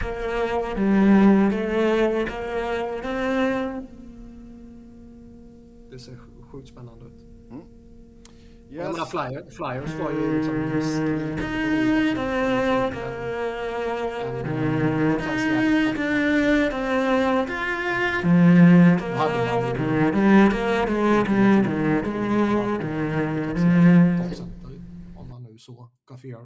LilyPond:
\new Staff \with { instrumentName = "cello" } { \time 4/4 \tempo 4 = 79 ais4 g4 a4 ais4 | c'4 ais2.~ | ais1~ | ais4 dis2 dis'4 |
c'4 ais2 dis4 | dis'4 d'4 c'4 f'4 | f4 ais4 dis8 g8 ais8 gis8 | g8 dis8 gis4 dis4 f4 | }